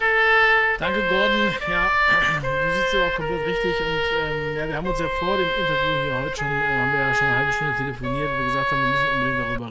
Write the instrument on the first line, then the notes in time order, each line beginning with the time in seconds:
oboe
0.00 A4
0.82 C5
1.60 D5
2.43 C5
3.20 A#4
4.84 C5
6.37 G#4
8.03 C#5